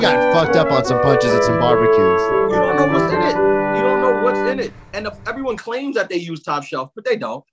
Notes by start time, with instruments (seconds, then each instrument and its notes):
0.00 tuba B3, trombone D4, horn B4
0.07 trumpet G5
0.43 tuba A#3, trombone C#4, horn C#5, trumpet F#5
0.65 trumpet E5
0.84 tuba B3, trombone F#4, horn B4, trumpet D5
1.04 tuba A3
1.24 tuba G#3, trombone E4
1.45 tuba E3
1.66 tuba A3, horn A4, trumpet C#5
2.30 tuba G3
2.49 tuba F#3, trombone D4, trumpet D5
2.67 tuba D3, trombone F#4
2.89 tuba E3, trombone E4, horn G4
3.09 tuba F#3, trombone D4, horn A4, trumpet C5
3.32 tuba G3, horn G4, trumpet B4